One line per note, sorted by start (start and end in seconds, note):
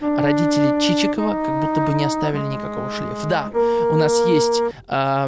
0.00 1.16 D4
1.16 2.33 D#4
2.33 3.50 G#3
3.53 4.71 A#3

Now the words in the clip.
А родители Чичикова как будто бы не оставили никакого шлейфа. Да, у нас есть э,